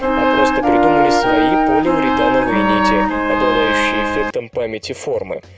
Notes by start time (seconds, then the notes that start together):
0.00 C4 D#4 C5 G#5
0.60 D4 F4 A#4 F5
1.21 D#4 G5
1.84 C4 C5 G#5
2.46 G3 C#5 A#5
3.09 G#3 C5 G#5